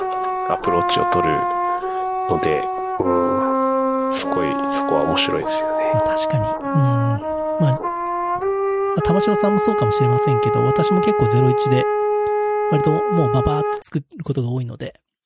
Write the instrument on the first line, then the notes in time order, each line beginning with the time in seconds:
trombone
0.00 F#4
0.63 F4
1.81 F#4
3.01 C4
4.21 C#4
5.43 D#4
6.59 C#4
7.19 D#4
7.82 F4
8.41 G4
8.98 G#4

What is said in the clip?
アプローチを取るので、うん。すごい、そこは面白いですよね。まあ確かに。うん。まあ、まあ、玉城さんもそうかもしれませんけど、私も結構01で、割ともうババーって作ることが多いので、